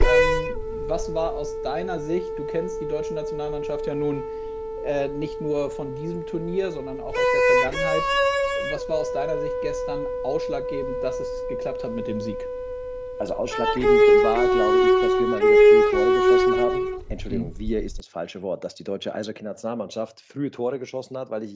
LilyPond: \new Staff \with { instrumentName = "violin" } { \time 4/4 \tempo 4 = 113 b'4 a'2.~ | a'1~ | a'1~ | a'4. b'4 cis''4.~ |
cis''8 b'2.~ b'8~ | b'1~ | b'4. a'8 gis'4 fis'4~ | fis'4 gis'4 fis'2 | }